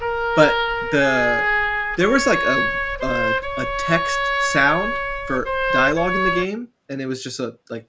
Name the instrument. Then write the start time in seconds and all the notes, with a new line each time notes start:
oboe
0.00 A#4
0.98 G#4
1.99 C#5
2.99 C5
3.41 C#5
5.45 C5
5.95 C#5